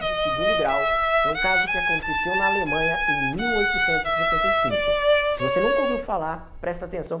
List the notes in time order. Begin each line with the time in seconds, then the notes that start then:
0.00 D#5
0.68 E5
1.34 F#5
1.67 G#5
2.02 A5
2.66 G#5
3.38 F#5
4.04 E5
4.70 D5
5.38 C#5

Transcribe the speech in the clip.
de segundo grau é um caso que aconteceu na Alemanha em 1875. Se você nunca ouviu falar, presta atenção